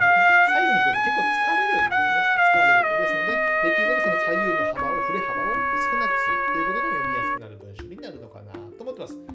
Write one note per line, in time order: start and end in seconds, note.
0.00 0.48 F5
0.48 0.94 F#5
0.94 1.89 G#5
1.90 2.37 F#5
2.37 2.83 F5
2.83 4.73 D#5
4.76 7.38 C#5